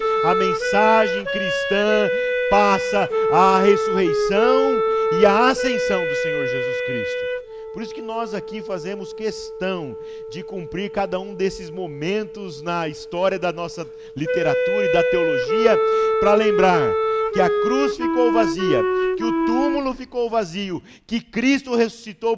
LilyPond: \new Staff \with { instrumentName = "clarinet" } { \time 4/4 \tempo 4 = 97 a'4 b'4 cis''4 b'4~ | b'4 a'4. gis'8 a'4~ | a'4 b'2. | a'1~ |
a'1~ | a'2. b'4~ | b'4 a'4. gis'8 a'4 | gis'4 e'4 fis'4 e'4 | }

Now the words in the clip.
A mensagem cristã passa à ressurreição e à ascensão do Senhor Jesus Cristo. Por isso que nós aqui fazemos questão de cumprir cada um desses momentos na história da nossa literatura e da teologia, para lembrar que a cruz ficou vazia, que o túmulo ficou vazio, que Cristo ressuscitou